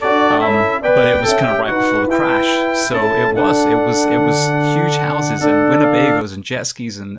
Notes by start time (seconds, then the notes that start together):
0.00 D4 F#4 A4 D5
0.40 C#4 E4 E5
0.81 B3 B4 D5 G5
1.23 C#4 A4 E5
1.47 G4
1.66 D#4 F#4 B4 F#5
2.06 E4 G5
2.90 C#4 A4 A5
3.34 D4 F#5
4.17 D3
5.39 D4 A4 D5
5.82 F5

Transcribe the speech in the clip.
Um, but it was kind of right before the crash. So it was, it was, it was huge houses and Winnebagos and jet skis and,